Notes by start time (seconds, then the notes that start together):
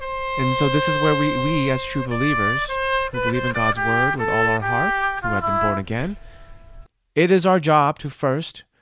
0.00 C5
2.09 D5
2.68 C5
3.13 B4
3.32 C5
3.54 D5
3.75 G4
4.18 A4
4.60 G4
5.22 F4
5.40 E4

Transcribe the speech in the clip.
And so this is where we, we as true believers who believe in God's word with all our heart, who have been born again, it is our job to first